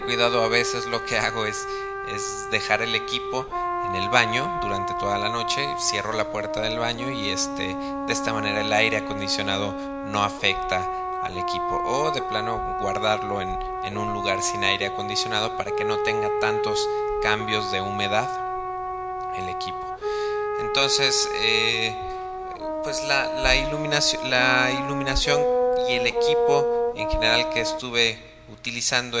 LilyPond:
\new Staff \with { instrumentName = "trombone" } { \time 4/4 \tempo 4 = 69 g'1 | f'2. dis'4 | cis'1 | fis'4 f'4 fis'2 |
f'4 fis'4 gis'2 | fis'2. gis'4~ | gis'4 fis'4 dis'2 | cis'4 b4 ais4 dis'4 | }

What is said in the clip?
cuidado. A veces lo que hago es es dejar el equipo en el baño durante toda la noche, cierro la puerta del baño y este de esta manera el aire acondicionado no afecta al equipo o de plano guardarlo en, en un lugar sin aire acondicionado para que no tenga tantos cambios de humedad el equipo. Entonces, eh, pues la, la, iluminación, la iluminación y el equipo en general que estuve utilizando